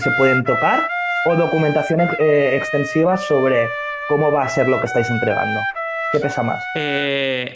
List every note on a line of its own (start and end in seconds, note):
0.00 0.44 F5
0.45 0.88 E5
0.88 1.29 F5
1.29 1.95 G5
1.98 2.19 F5
2.19 3.08 D#5
3.10 4.41 D5
4.41 4.85 E5
4.85 5.29 F#5
5.29 5.73 G5
5.75 6.19 E5
6.21 7.07 F#5